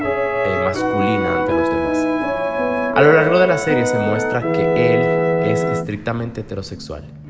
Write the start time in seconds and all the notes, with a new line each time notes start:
0.00 C#4 G#4 C#5 E5
0.73 D#4 F#4 B4 F#5
1.47 E4 G#5
1.83 D#4
2.21 C#4 C#5
2.57 B3
2.93 A3 F#5
3.67 B3 D#4 B4
4.02 A4
4.40 E3 B3 G#4 E5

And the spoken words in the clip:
eh, masculina ante los demás. A lo largo de la serie se muestra que él es estrictamente heterosexual